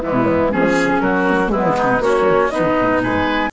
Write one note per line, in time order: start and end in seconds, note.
0.00 0.53 E3
0.00 0.50 G#3
0.00 0.51 B3
0.00 0.50 E4
0.50 1.00 F3
0.50 1.50 C#4
0.50 1.01 G#4
0.50 1.00 G#4
1.00 1.50 F#3
1.00 1.51 F#4
1.00 1.50 A#4
1.51 1.99 G#3
1.51 2.01 B3
1.51 1.76 E4
1.51 2.02 B4
1.77 2.02 D#4
1.99 2.49 A#3
1.99 2.52 C#4
1.99 2.50 F#4
1.99 2.50 C#5
2.50 3.01 B3
2.50 3.02 B3
2.50 3.50 D#4
2.50 3.00 D#5
3.02 3.50 G#3
3.02 3.50 B4
3.02 3.50 G#5